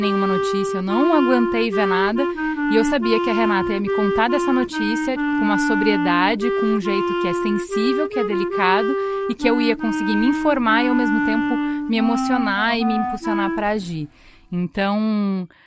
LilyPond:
\new Staff \with { instrumentName = "clarinet" } { \time 4/4 \tempo 4 = 141 g'2 f'2 | g'4 f'8 dis'8 d'4 f'4~ | f'4 g'4 f'4 dis'4 | d'2. g'4 |
f'2 g'4 gis'8 f'8 | g'2 d'4 dis'4~ | dis'4 d'2. | c'4. b16 a16 b4 e'4 | }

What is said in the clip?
nenhuma notícia, eu não aguentei ver nada, e eu sabia que a Renata ia me contar dessa notícia com uma sobriedade, com um jeito que é sensível, que é delicado, e que eu ia conseguir me informar e ao mesmo tempo me emocionar e me impulsionar para agir. Então,